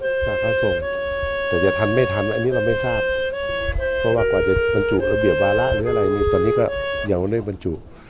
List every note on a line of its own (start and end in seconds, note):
0.00 0.81 C5
0.81 2.47 C#5
2.49 3.31 C5
3.31 3.73 C#5
3.78 4.16 C5
4.16 4.99 A#4
4.99 5.82 C5
5.83 6.66 G#4
6.66 7.08 C#5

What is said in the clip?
ถ้าเขาส่งแต่จะทันไม่ทันอันนี้เราไม่ทราบเพราะว่ากว่าจะบรรจุระเบียบวาระหรืออะไรนี่ตอนนี้ก็ยังไม่ได้บรรจุ